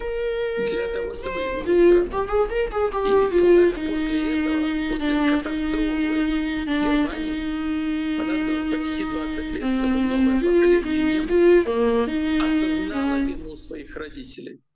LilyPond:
\new Staff \with { instrumentName = "viola" } { \time 4/4 \tempo 4 = 144 ais'2. c''4 | f'4 g'8 gis'8 ais'8 gis'8 g'4 | f'4 dis'2. | d'4 dis'2. |
d'4 dis'2.~ | dis'2. c'4~ | c'4 f'4 dis'4 f'4 | ais4 dis'2 cis'4 | }